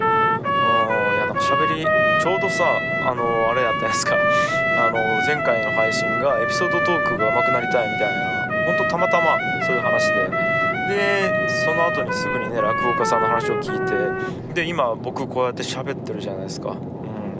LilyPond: \new Staff \with { instrumentName = "trumpet" } { \time 4/4 \tempo 4 = 134 a'4 cis''4 b'4 cis''4 | dis''4 e''2 cis''4~ | cis''4 d''4 e''4 fis''4 | e''2 d''2 |
e''4 fis''2 dis''4 | e''4 fis''8 e''8 dis''4 e''4 | fis''8 e''8 dis''2 b'4 | cis''4 a'4 gis'8 fis'4. | }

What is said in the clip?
うんいやなんか喋りちょうどさあのあれやったんですか。あの前回の配信がエピソードトークが上手くなりたいみたいな本当たまたまそういう話で。でその後にすぐにね落語家さんの話を聞いてで今僕こうやって喋ってるじゃないですか。